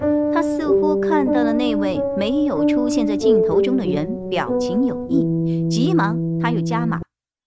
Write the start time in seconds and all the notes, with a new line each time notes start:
0.00 D4
0.66 G3
1.26 D4
1.94 C#4
2.56 D4
3.21 A3
3.50 G3
3.85 F#3
4.47 B3
5.09 E3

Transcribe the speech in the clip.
他似乎看到了那位没有出现在镜头中的人表情有异，急忙他又加码